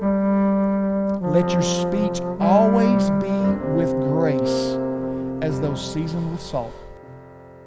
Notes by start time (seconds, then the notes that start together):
0.00 G3
1.19 F3
2.37 G3
3.56 C3